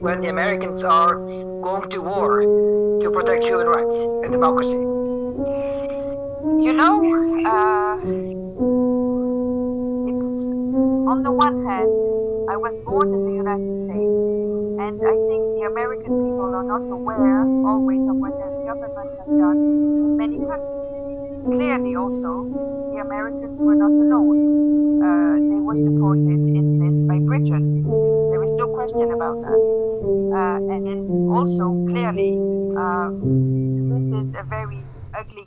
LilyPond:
\new Staff \with { instrumentName = "tuba" } { \time 4/4 \tempo 4 = 56 fis2 gis4 ais4 | b4 cis'4 dis'8 e'8 fis'8 fis8 | b2 c'8 b8 a4 | g4 gis4 a4 b4 |
c'4 cis'4 d'4 cis'4 | b4 cis'4 d'2 | d2 a4 ais8 a8 | g4 f4 g4 c4 | }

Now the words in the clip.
when the Americans are going to war to protect human rights and democracy? You know, uh, it's on the one hand, I was born in the United States and I think the American people are not aware always of what their government has done in many countries. Clearly, also, the Americans were not alone. Uh, they were supported in this by Britain. There is no question about that. Uh, and also, clearly, uh, this is a very ugly